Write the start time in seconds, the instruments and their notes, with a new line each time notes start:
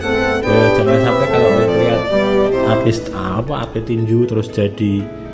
0.00 bassoon A3, horn C4, viola A4, violin F#5
0.41 bassoon B3, horn D4, viola G4, violin G5
0.82 horn C4, bassoon C4, violin E5
1.07 bassoon B3
1.23 bassoon A3, viola A4
1.47 bassoon G3
1.64 bassoon F3, violin D5
2.09 bassoon G3, horn B3, viola G4
2.51 bassoon C3, horn E4, violin C5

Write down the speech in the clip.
Ya jangan sampai kalau lihat artis apa atlet tinju terus jadi